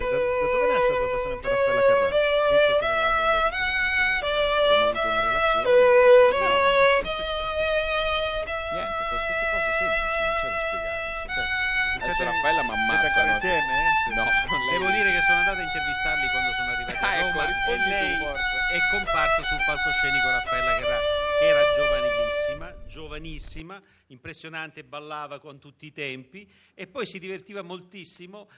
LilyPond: \new Staff \with { instrumentName = "violin" } { \time 4/4 \tempo 4 = 85 b'2 cis''4 d''4 | e''4 fis''4 d''4 e''4 | b'4 cis''4 dis''2 | e''1 |
fis''4 a''4 g''4 a''4 | g''8 b''8 g''4 fis''2 | g''2 fis''4 e''8 fis''16 g''16 | fis''4 e''8 d''2~ d''8 | }